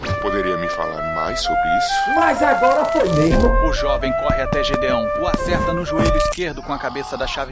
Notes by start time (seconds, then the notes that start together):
0.05 D5
0.95 E5
1.43 F5
1.87 G5
2.35 F5
2.79 E5
3.05 D5
3.29 C5
3.76 D5
4.00 E5
4.44 D5
5.37 C5
5.86 D5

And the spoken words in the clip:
Poderia me falar mais sobre isso? Mas agora foi mesmo. O jovem corre até Gedeão, o acerta no joelho esquerdo com a cabeça da chave